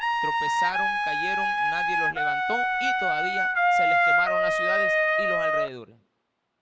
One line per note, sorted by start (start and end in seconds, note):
0.00 0.71 A#5
0.72 2.13 G#5
2.15 3.55 F#5
3.55 4.25 F5
4.25 5.67 D#5